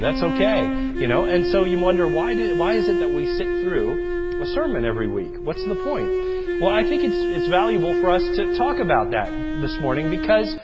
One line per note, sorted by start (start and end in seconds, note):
0.01 0.94 C4
0.94 5.53 F4
5.53 6.45 F#4
6.45 9.22 F4
9.23 10.58 D#4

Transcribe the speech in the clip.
That's okay, you know, and so you wonder why, did, why is it that we sit through a sermon every week? What's the point? Well, I think it's, it's valuable for us to talk about that this morning because